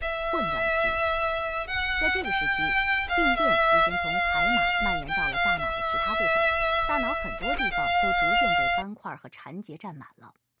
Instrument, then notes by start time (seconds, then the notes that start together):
violin
0.01 E5
1.67 F#5
2.24 G5
3.08 F5
3.36 E5
3.90 F5
5.07 G5
5.33 F5
5.58 E5
7.42 F5
7.58 G5
7.71 F5